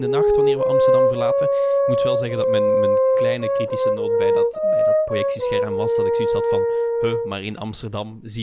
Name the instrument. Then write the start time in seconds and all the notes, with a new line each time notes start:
horn
0.00 G#4
0.57 C5
1.13 C#5
2.28 C5
3.39 C#5
3.68 C5
3.96 A#4
4.53 D#5
5.08 C#5
5.39 B4
5.67 A#4